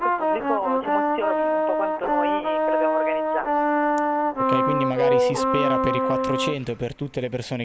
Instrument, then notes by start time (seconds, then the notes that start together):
trombone
0.00 F4
0.19 D#4
0.40 C#4
0.63 C4
0.83 D4
1.20 D#4
2.06 D4
2.43 D#4
3.44 D4
4.35 C4
4.94 B3
5.36 C4